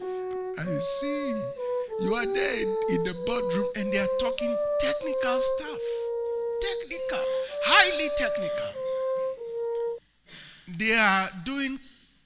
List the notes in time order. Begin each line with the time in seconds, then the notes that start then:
0.00 F#4
0.63 C#5
1.56 B4
1.88 A4
2.18 G4
2.50 A4
3.12 B4
3.75 C5
4.38 D5
5.00 C5
5.64 A#4
6.90 C5
7.48 D5
8.73 C5
9.37 A#4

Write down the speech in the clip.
I see. You are there in the boardroom and they are talking technical stuff, technical, highly technical. They are doing